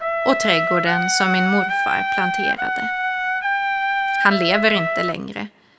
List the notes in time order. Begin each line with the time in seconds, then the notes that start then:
0.00 E5
0.85 F#5
1.69 G5
2.57 F#5
3.42 G5
4.29 E5